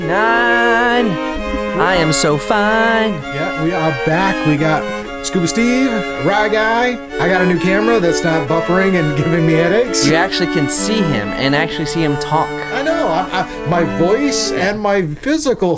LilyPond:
<<
  \new Staff \with { instrumentName = "violin" } { \time 4/4 \tempo 4 = 131 cis''2 dis''2 | f''4 dis''2 f''4 | g''4 gis''4 f''8 fis''8 f''4~ | f''2.~ f''8 fis''8 |
gis''8 a''8 gis''8 fis''4 e''4 fis''8 | e''8 d''4 e''4 fis''4 e''8~ | e''4. fis''2~ fis''8~ | fis''2 e''2 | }
  \new Staff \with { instrumentName = "violin" } { \time 4/4 gis'4 ais'4 gis'8 ais'8 c''4 | cis''4 c''2 cis''4~ | cis''4 dis''4 c''4 cis''4~ | cis''2.~ cis''8 a'8 |
b'8 cis''4 a'8 b'8 cis''4.~ | cis''8 b'4 a'8 g'8 fis'4 b'8~ | b'8 a'2.~ a'8~ | a'4 b'2 a'8 g'8 | }
  \new Staff \with { instrumentName = "viola" } { \time 4/4 f'2 dis'4 gis'4~ | gis'1 | ais'4 dis'4 gis'2~ | gis'2.~ gis'8 fis'8~ |
fis'8 e'4 fis'8 gis'8 a'8 g'8 fis'8~ | fis'4. e'4 d'4.~ | d'8 cis'4 d'2~ d'8~ | d'2. cis'4 | }
  \new Staff \with { instrumentName = "cello" } { \time 4/4 cis'8 c'8 ais4 c'4 gis4 | cis'4 gis2 cis'4 | ais4 c'4 gis4 cis'4~ | cis'2.~ cis'8 d'8~ |
d'8 cis'4 d'4 a4 ais8~ | ais8 b4 cis'4 d'4 g8~ | g8 a4 d2~ d8 | d'8 cis'8 b8 a8 g4 a4 | }
>>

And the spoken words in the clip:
nine. I am so fine. Yeah, we are back. We got Scuba Steve, Rye Guy. I got a new camera that's not buffering and giving me headaches. You actually can see him and actually see him talk. I know. I, I, my voice and my physical